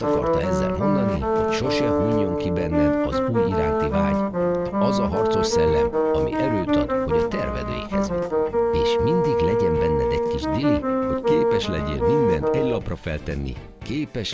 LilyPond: \new Staff \with { instrumentName = "bassoon" } { \time 4/4 \tempo 4 = 150 d8 e8 fis4 g4 a4 | d2~ d8. d'4 c'16~ | c'16 ais8 a4 g4 f4 g16~ | g8. a4 ais4 dis4 dis'16~ |
dis'8. d'8 c'8 ais8 gis4. g16~ | g16 f8 dis8 ais2~ ais8.~ | ais2 dis'8 d'8 c'4 | ais4 gis4 ais4 dis4 | }